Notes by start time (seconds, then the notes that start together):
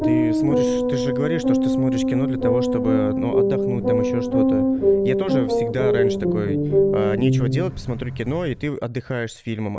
0.00 D#4
0.49 B3
1.43 C4
2.41 B3
2.85 C4
3.31 G3
3.83 B3
4.31 C4
4.81 G3
5.27 C4
5.48 A#3
5.77 G#3
5.95 G3
6.23 F3
6.45 D3
6.70 G3
7.18 C3